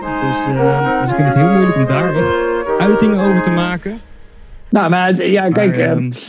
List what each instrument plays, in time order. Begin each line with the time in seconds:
0.00 bassoon G#3, clarinet D#4, oboe C5, flute G#5
0.54 bassoon A#3, clarinet C#4, oboe A#4, flute F#5
0.81 bassoon C4, clarinet D#4
1.05 bassoon C#4, clarinet F4, oboe G#4, flute F5
1.21 clarinet F#4
1.35 clarinet G#4, oboe C#5
1.60 bassoon G#3, flute D#5
1.86 clarinet F#4, oboe C5
2.12 bassoon A#3, clarinet F4, flute C#5
2.64 bassoon D#3, clarinet G4, oboe A#4
3.15 bassoon G#3, clarinet D#4, oboe G#4, flute C5